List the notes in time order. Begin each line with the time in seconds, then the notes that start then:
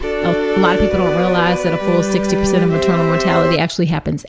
0.00 D4 F#4 A4 D5
0.90 B3 B4
1.77 G3 G4
2.68 C4 C5 E5